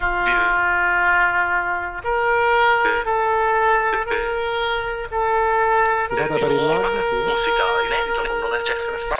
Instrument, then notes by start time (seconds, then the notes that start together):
oboe
0.00 F4
2.03 A#4
3.05 A4
4.05 A#4
5.11 A4
6.09 A#4